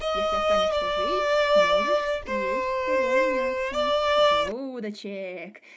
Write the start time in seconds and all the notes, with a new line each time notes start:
0.00 D#5
0.72 D5
2.26 C5
3.73 D5